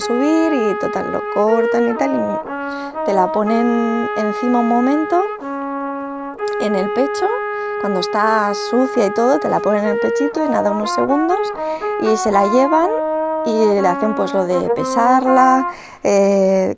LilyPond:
\new Staff \with { instrumentName = "trombone" } { \time 4/4 \tempo 4 = 122 gis'2. ais'4 | dis'4 cis'4 dis'4 gis'4~ | gis'2. cis'4~ | cis'4 gis'2.~ |
gis'1 | ais'4 dis'4 f'8 fis'8 gis'8 dis'8 | gis'8 fis'8 f'4 dis'2 | cis'4. c'16 ais16 c'4 f'4 | }